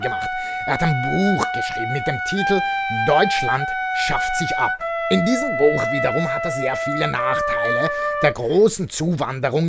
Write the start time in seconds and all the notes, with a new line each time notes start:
0.00 F#5
2.37 G5
3.58 F#5
4.79 E5
7.16 D5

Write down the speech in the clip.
gemacht. Er hat ein Buch geschrieben mit dem Titel Deutschland schafft sich ab. In diesem Buch wiederum hat er sehr viele Nachteile der großen Zuwanderung